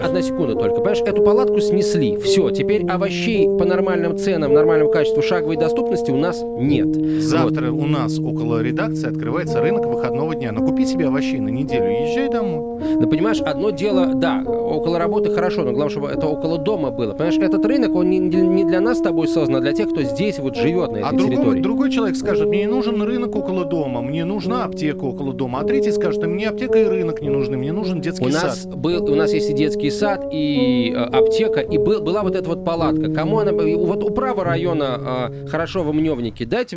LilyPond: \new Staff \with { instrumentName = "tuba" } { \time 4/4 \tempo 4 = 54 c'8 ais8 gis4 g8 f8 g4 | a4 ais4 dis2~ | dis8 ais4 c'4 ais4 dis'8 | cis'8 c'8 ais8 gis4 cis'4 dis'8~ |
dis'8 e'4. cis'8 ais8 c'4 | gis4 cis'4 fis4 gis4 | a8 gis8 fis4 gis4 cis'8 b8 | a8 gis8 fis8 dis8 gis4 cis4 | }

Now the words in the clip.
одна секунда только. Понимаешь, эту палатку снесли. Все, теперь овощей по нормальным ценам, нормальному качеству, шаговой доступности у нас нет. Вот. Завтра у нас около редакции открывается рынок выходного дня. Но купи себе овощей на неделю, езжай домой. Но понимаешь, одно дело, да, около работы хорошо, но главное, чтобы это около дома было. Понимаешь, этот рынок, он не, не для нас с тобой создан, а для тех, кто здесь вот живет на этой А территории. другой человек скажет, мне не нужен рынок около дома, мне нужна аптека около дома. А третий скажет, мне аптека и рынок не нужны, мне нужен детский У сад. нас, был, у нас есть и детский сад, и э, аптека, и был, была вот эта вот палатка. Кому она... Вот управа района э, хорошо в Мневнике. Дайте